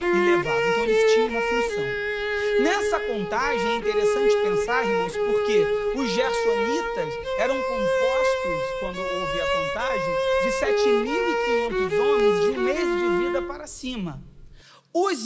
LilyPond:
\new Staff \with { instrumentName = "violin" } { \time 4/4 \tempo 4 = 141 f'4 ais'4 a'4 ais'4 | gis'1 | ais'4 gis'2 ais'4 | gis'2 ais'2~ |
ais'4 c''2.~ | c''4 cis''2 c''4~ | c''4 gis'4 ais'4. fis'8 | gis'4. fis'8 f'2 | }